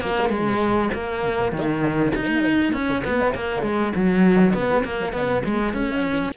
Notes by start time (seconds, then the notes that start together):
0.00 A#3
0.29 G#3
0.93 A#3
1.52 D#3
2.15 D#4
2.72 C#4
3.04 B3
3.34 A#3
3.62 G#3
3.95 F#3
4.53 B3
4.84 A#3
5.12 B3
5.45 G#3
5.73 C#4